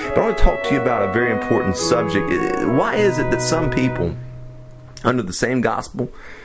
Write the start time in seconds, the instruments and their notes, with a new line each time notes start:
0.00 tuba C#4, trombone G#4, horn C#5, trumpet E5
0.61 tuba A#3, trombone F#4
1.17 tuba B3, horn B4, trumpet D#5
1.77 tuba E3, trombone G#4, trumpet C#5
2.34 tuba F#3, trombone F#4, horn A#4
2.65 trombone E4
2.91 tuba B2, trombone D#4, trumpet B4
2.99 horn F#4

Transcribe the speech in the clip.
But I want to talk to you about a very important subject. Why is it that some people, under the same gospel,